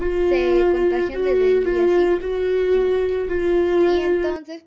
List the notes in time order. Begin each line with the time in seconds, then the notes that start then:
0.00 F4
1.13 F#4
1.65 F4
2.21 F#4
3.28 F4